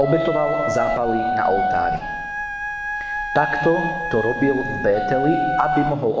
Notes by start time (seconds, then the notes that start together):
0.00 E5
1.00 F#5
1.99 G#5
4.92 F#5